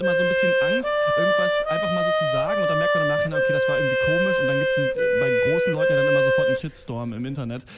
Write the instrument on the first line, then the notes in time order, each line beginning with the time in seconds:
clarinet
0.00 C5
0.82 D5
1.64 D#5
2.46 D5
3.32 C5
4.95 B4
5.76 C5